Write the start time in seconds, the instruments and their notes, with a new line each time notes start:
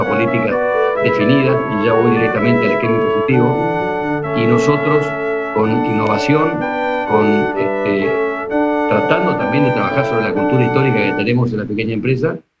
0.00 tuba A#3, trombone C#4, horn C#5, trumpet F#5
0.26 trumpet E5
0.48 tuba B3, trombone F#4, horn B4, trumpet D5
0.72 tuba A3
0.94 tuba G#3, trombone E4, trumpet E5
1.19 trumpet D5
1.42 tuba A3, horn A4, trumpet C#5
1.90 tuba G#3, trombone F#4
2.14 tuba F#3, trumpet D5
2.36 tuba G#3, trombone E4, horn B4, trumpet E5
2.83 tuba A3, horn A4, trumpet C#5
3.30 tuba D3, trombone D4, trumpet F#5
3.54 tuba E3
3.79 tuba F#3
4.01 tuba D3
4.22 tuba A3, trombone C#4, trumpet E5
5.63 trombone D4, tuba D4, trumpet F#5
6.10 tuba C#4
6.59 tuba B3, horn B4, trumpet G5
7.06 tuba A3, horn F#4, trumpet F#5
7.53 tuba G3, horn B4, trumpet E5
8.00 tuba A3, trombone C#4, horn A4
8.49 trombone D4, tuba D4, trumpet F#5
8.93 tuba C#4
9.39 tuba B3, horn B4, trumpet G5
9.87 tuba C#4, trombone E4, horn A4
10.32 trombone D4, tuba D4, trumpet F#5